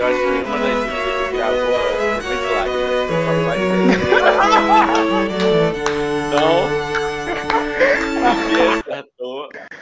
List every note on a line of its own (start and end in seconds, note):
0.00 0.22 B3
0.00 0.22 D4
0.00 0.43 F#4
0.00 0.44 B4
0.22 0.44 A#3
0.22 0.44 C#4
0.44 0.88 G#3
0.44 0.86 B3
0.44 0.88 B4
0.44 1.33 E5
0.86 1.31 A#3
0.86 1.74 F#4
0.86 1.32 C#5
1.31 1.75 B3
1.31 2.20 B4
1.31 1.98 D#5
1.76 1.98 A#3
1.76 2.20 G#4
1.98 2.20 G#3
1.98 2.20 E5
2.20 2.64 A#3
2.20 3.11 F#4
2.20 2.63 C#5
2.20 2.42 F#5
2.43 2.65 E5
2.63 3.08 B3
2.63 3.51 B4
2.63 3.09 D#5
3.09 3.53 E3
3.09 3.55 G#4
3.09 3.97 C#5
3.52 3.99 F#3
3.52 4.42 F#4
3.52 3.96 A#4
3.97 4.19 B3
3.97 4.85 B4
3.97 4.40 D5
4.19 4.41 A3
4.40 4.85 G#3
4.40 5.30 E4
4.40 4.84 E5
4.85 5.09 A3
4.85 8.37 A4
4.85 5.28 C#5
5.09 5.30 G3
5.28 5.51 F#3
5.28 5.74 A3
5.28 5.72 D5
5.51 5.72 E3
5.72 7.48 D3
5.72 7.95 D4
5.72 7.94 F#5
7.52 7.94 D4
7.94 8.38 C#4
7.94 8.81 E4
7.94 8.81 A5
8.37 8.81 A3
8.37 8.81 C#5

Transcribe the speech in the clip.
Eu acho que nenhuma das duas gravou no Vem de Lágrimas. Foi Fafá de Belém. Então, ninguém acertou.